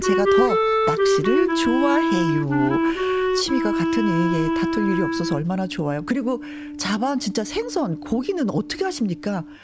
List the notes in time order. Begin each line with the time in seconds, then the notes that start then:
0.01 F#4
0.24 G4
0.48 A4
0.97 G4
1.22 F#4
1.46 E4
2.47 D4
2.69 E4
2.94 F#4
3.45 E4
5.41 D4